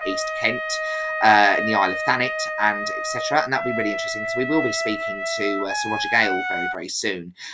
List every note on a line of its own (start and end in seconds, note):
0.00 3.51 D#5
3.52 5.68 E5
5.68 6.21 G#5
6.21 6.75 F#5